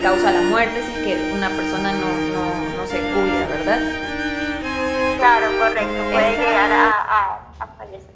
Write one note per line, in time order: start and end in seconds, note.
0.00 0.58 D4
0.00 0.58 F4
0.00 4.62 A#4
0.00 0.57 A#5
0.57 2.90 D#4
0.57 1.74 D#4
0.57 2.88 G5
1.74 2.89 D#3
2.89 3.45 A#3
2.89 3.46 D4
2.89 3.46 F5
3.45 4.03 D#4
3.45 6.34 D#4
3.45 4.62 G5
4.06 4.61 D4
4.61 5.18 C4
4.61 5.19 C5
4.61 5.18 G#5
5.18 5.75 A#3
5.18 5.77 G4
5.18 5.75 G5
5.76 6.35 G#3
5.76 6.34 C5
5.76 6.91 F5
6.35 6.92 A#3
6.35 6.92 D4
6.35 6.92 A#4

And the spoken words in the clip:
causa la muerte si es que una persona no, no, se cuida, ¿verdad? Claro, correcto, puede llegar a, fallecer.